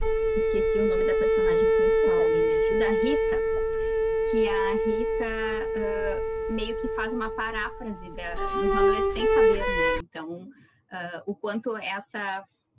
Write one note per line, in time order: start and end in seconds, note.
0.01 8.36 A4
8.36 9.16 G4
9.19 9.59 A4
9.60 10.00 B4